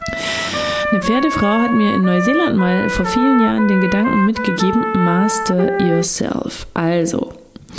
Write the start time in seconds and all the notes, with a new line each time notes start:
0.00 E5
0.52 D5
1.01 C#5
2.03 D5
2.57 B4
3.04 A4
3.56 B4
4.04 C5
4.34 B4
4.58 A4
5.58 G4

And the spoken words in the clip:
Eine Pferdefrau hat mir in Neuseeland mal vor vielen Jahren den Gedanken mitgegeben, master yourself. Also,